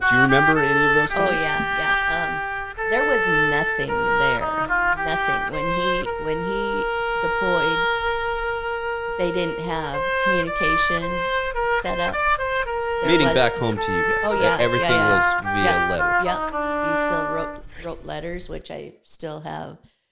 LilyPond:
\new Staff \with { instrumentName = "oboe" } { \time 4/4 \tempo 4 = 109 fis'8 g'8 a'4 g'2~ | g'4 a'2 ais'4 | dis'8 f'8 g'4 c''4 ais'4~ | ais'1~ |
ais'2 c''4 d''4 | c''4 ais'8 c''8 d''8 c''8 ais'4~ | ais'4 a'4 ais'8 c''8 f'4 | g'4 f'8 dis'8 d'2 | }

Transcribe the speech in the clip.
Do you remember any of those times? Oh yeah, yeah. Um, there was nothing there, nothing when he when he deployed. They didn't have communication set up. There Meaning was- back home to you guys. Oh yeah, everything yeah, yeah. was via Yeah, letter. Yep, you still wrote wrote letters, which I still have